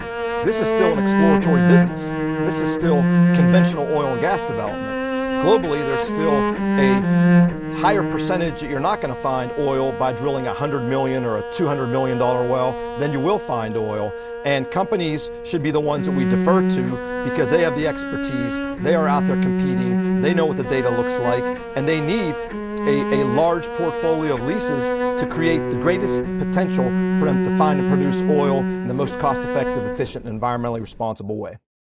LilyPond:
\new Staff \with { instrumentName = "cello" } { \time 4/4 \tempo 4 = 64 ais8 a8 g8 f8 dis4 f4 | ais4 c'4 ais8 gis8 g8 f8 | dis4 ais2.~ | ais1~ |
ais4 fis4 b4 cis'4 | fis2 b4 ais4 | gis4 ais4 b4 b,4 | fis2. b4 | }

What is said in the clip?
this is still an exploratory business. This is still conventional oil and gas development. Globally, there's still a higher percentage that you're not going to find oil by drilling a 100 million or a 200 million dollar well than you will find oil. And companies should be the ones that we defer to because they have the expertise they are out there competing they know what the data looks like and they need a, a large portfolio of leases to create the greatest potential for them to find and produce oil in the most cost effective efficient and environmentally responsible way